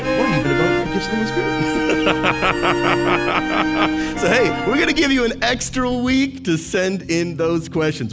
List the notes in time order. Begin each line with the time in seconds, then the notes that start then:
0.00 C4 D#4 C5 G#5
0.41 D4 F4 A#4 F5
0.85 D#4 G5
2.30 G#5
2.49 D4 F4 A#5
3.12 G#5
3.32 D#4 G5
4.13 A#3 D4 F5